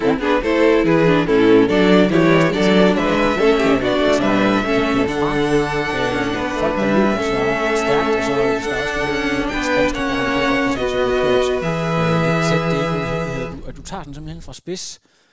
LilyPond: <<
  \new Staff \with { instrumentName = "violin" } { \time 4/4 \tempo 4 = 142 a'8 b'8 c''4 b'4 a'4 | d''4 cis''4 d''4 e''4~ | e''4 d''4 e''2 | fis''1 |
e''1~ | e''8 fis''2 g''4 fis''8~ | fis''4. dis''2 e''8~ | e''1 | }
  \new Staff \with { instrumentName = "violin" } { \time 4/4 e'8 gis'8 a'4 gis'4 e'4 | a'4 g'4 a'4 b'4 | a'8 g'8 fis'4 b'4 a'4~ | a'2. b'4~ |
b'4 a'2.~ | a'2~ a'8 b'4 cis''8~ | cis''4. b'2~ b'8~ | b'1 | }
  \new Staff \with { instrumentName = "viola" } { \time 4/4 c'8 d'8 e'4. d'8 cis'4 | d'4 e'4 d'2 | cis'4 d'2 cis'4 | d'1~ |
d'4 cis'2.~ | cis'8 d'2. cis'8~ | cis'4. fis'2 gis'8~ | gis'1 | }
  \new Staff \with { instrumentName = "cello" } { \time 4/4 c'8 b8 a4 e4 a,4 | fis4 e4 fis4 gis4 | a4 b8 a8 g4 a4 | d2 d'8 cis'8 b8 a8 |
g4 a2.~ | a8 d'4 cis'4 b4 ais8~ | ais4. b2 e8~ | e1 | }
>>